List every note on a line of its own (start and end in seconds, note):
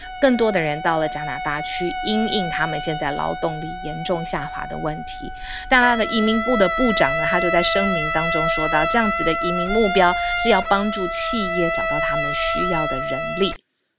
0.00 5.81 F#5
5.81 9.67 E5
9.67 10.64 F5
10.65 13.55 E5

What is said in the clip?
更多的人到了加拿大去，因应他们现在劳动力严重下滑的问题。加拿大的移民部的部长呢，他就在声明当中说到，这样子的移民目标是要帮助企业找到他们需要的人力。